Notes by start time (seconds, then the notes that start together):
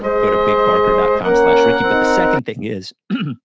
0.00 G#3 G#4 C5 D#5
1.22 A#3 C#4 A#4 F#5
1.81 C4 D#4